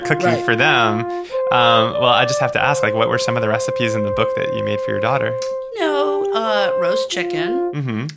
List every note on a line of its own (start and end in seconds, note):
0.00 1.28 F4
1.30 1.90 C5
1.90 2.55 D5
2.58 5.79 C5
5.79 6.43 G4
6.43 7.08 C5
7.11 7.74 F4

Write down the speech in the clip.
cooking Right. for them. Um, well, I just have to ask, like, what were some of the recipes in the book that you made for your daughter? You know, uh, roast chicken. hmm